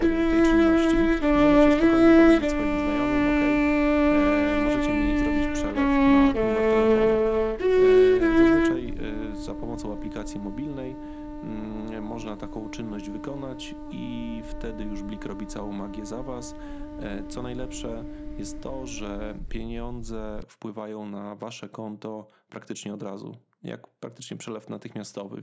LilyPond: \new Staff \with { instrumentName = "viola" } { \time 4/4 \tempo 4 = 99 e'2 d'4 e'4 | d'1~ | d'4. cis'4 a4.~ | a8 fis'4 e'4 d'4.~ |
d'1~ | d'1~ | d'1~ | d'1 | }